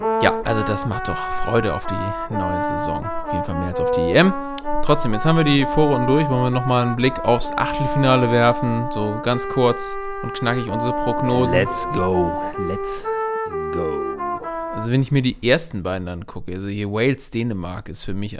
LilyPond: \new Staff \with { instrumentName = "trombone" } { \time 4/4 \tempo 4 = 129 a4 cis'4 fis'2 | e'4 d'4. e'8 d'8 cis'8 | b4 cis'4 d'8 e'8 fis'4 | d'2 fis'4 e'4 |
d'1 | g'2. d'4~ | d'4 f'4 d'4 g'4 | a'4 g'4. f'8 e'4 | }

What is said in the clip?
Ja, also das macht doch Freude auf die neue Saison. Auf jeden Fall mehr als auf die EM. Trotzdem, jetzt haben wir die Vorrunden durch. Wollen wir nochmal einen Blick aufs Achtelfinale werfen? So ganz kurz und knackig unsere Prognosen. Let's go. Let's go. Also wenn ich mir die ersten beiden angucke, also hier Wales, Dänemark ist für mich